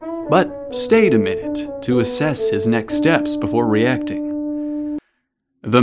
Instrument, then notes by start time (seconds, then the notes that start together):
tuba
0.01 E4
0.25 D4
0.47 C#4
0.70 B3
0.95 A3
1.42 D4
1.64 C#4
1.91 B3
2.37 A3
2.89 D4